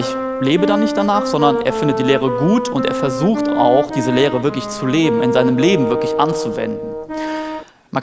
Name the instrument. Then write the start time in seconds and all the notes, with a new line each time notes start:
bassoon
0.00 C4
0.55 D4
1.12 C4
1.36 A#3
1.67 A3
2.24 B3
2.75 C4
3.32 D4
3.88 D#4
4.46 G#3
5.01 A#3
5.53 D#3
7.08 D#4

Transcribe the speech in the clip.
ich lebe dann nicht danach, sondern er findet die Lehre gut und er versucht auch, diese Lehre wirklich zu leben, in seinem Leben wirklich anzuwenden. Man